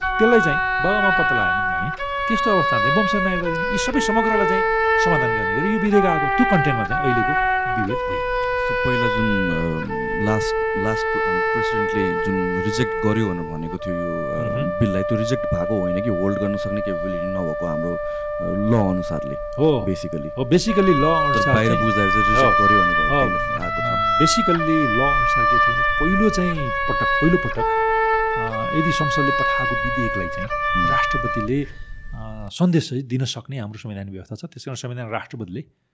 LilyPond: \new Staff \with { instrumentName = "oboe" } { \time 4/4 \tempo 4 = 61 fis'2 cis''4. b'8 | a'2 g'4 fis'4 | b'2 a'2~ | a'2 d''2~ |
d''1~ | d''4 cis''4 d''2 | e''4 d''2 cis''4 | a'4 cis''2 d''4 | }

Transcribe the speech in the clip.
त्यसलाई चाहिँ बाबामा पत्ता लागेनन् भने त्यस्तो अवस्थामा चाहिँ वंश नागरिकता दिने यी सबै समग्रलाई चाहिँ समाधान गर्ने गरी यो विधेयक आएको त्यो कन्टेन्टमा चाहिँ अहिलेको विभेद होइन। सो पहिला जुन लास्ट लास्ट प्रेसिडेन्टले जुन रिजेक्ट गर्यो भनेर भनेको थियो यो बिललाई त्यो रिजेक्ट भएको होइन कि होल्ड गर्न सक्ने केपेबिलिटी नभएको हाम्रो ल अनुसारले हो। बेसिकली हो बेसिकल्ली ल अनुसार बाहिर बुझ्दाखेरि चाहिँ रिजेक्ट गर्यो भनेर आएको थियो। बेसिकल्ली ल अनुसार के थियो भने पहिलो चाहिँ पटक पहिलो पटक यदि संसदले पठाएको विधेयकलाई चाहिँ राष्ट्रपतिले सन्देश चाहिँ दिन सक्ने हाम्रो संविधान व्यवस्था छ। त्यस कारण संविधान राष्ट्रपतिले